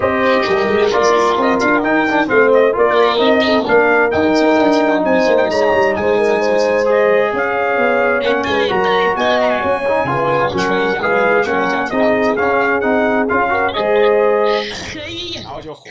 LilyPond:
<<
  \new Staff \with { instrumentName = "trumpet" } { \time 4/4 \tempo 4 = 131 dis''2 d''4 dis''8 f''8 | g''4 f''8 dis''8 d''4 dis''4 | f''4 g''2 gis''8. g''16 | ais''4 gis''2 dis''4 |
f''2 fis''8 gis''8 ais''4 | gis''8 ais''16 gis''2~ gis''16 fis''4 | f''4 fis''4 dis''4 f''4 | fis''4 f''4 dis''2 | }
  \new Staff \with { instrumentName = "horn" } { \time 4/4 c''4 ais'2.~ | ais'4 c''4 ais'4. a'8 | ais'2. c''4 | cis''4 c''8 ais'8 c''2 |
cis''2~ cis''8 b'8 ais'4 | dis''4 cis''4 b'4 ais'4 | b'4 ais'4 gis'2~ | gis'4. ais'8 c''2 | }
  \new Staff \with { instrumentName = "trombone" } { \time 4/4 g'2 f'2 | dis'8 d'8 c'4 f'4 dis'4 | d'4 dis'2.~ | dis'2. gis'4~ |
gis'2 cis'4 fis'4~ | fis'4. dis'8 f'4 cis'4 | gis'4 cis'4 dis'4 cis'4 | dis'4 f'8 fis'8 gis'2 | }
  \new Staff \with { instrumentName = "tuba" } { \time 4/4 c'4 g8 gis8 ais4 c'8 d'8 | dis'4 a4 ais4 c'4 | ais4 dis'4 d'4 c'8 ais8 | gis8 g8 gis2. |
cis'4 b4 ais8 gis8 fis4 | b4 cis'4 cis4 fis4 | gis4 ais4 c'4 cis'4 | c'4 cis'4 gis2 | }
>>